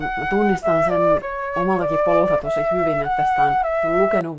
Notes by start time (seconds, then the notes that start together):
0.00 F#5
0.62 E5
0.89 D5
1.21 C#5
1.80 D5
2.43 E5
3.03 F#5
3.63 E5